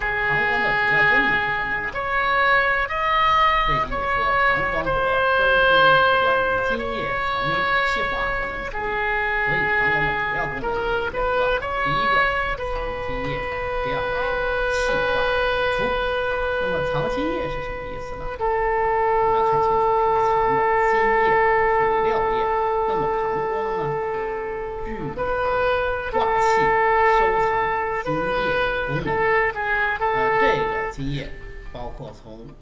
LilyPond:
\new Staff \with { instrumentName = "oboe" } { \time 4/4 \tempo 4 = 62 gis'2 cis''4 dis''4 | cis''4 c''2 cis''4~ | cis''4 gis'2 ais'8 b'8 | cis''4 b'2.~ |
b'2. a'4~ | a'1~ | a'2 b'4 a'4~ | a'4 b'4 a'8 gis'8 a'4 | }